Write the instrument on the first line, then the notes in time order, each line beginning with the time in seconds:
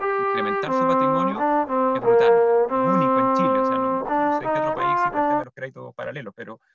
trombone
0.00 G4
0.66 C4
1.38 D4
1.67 C4
2.03 A#3
2.68 C4
4.08 D4
4.43 D#4
4.78 F4
5.12 D4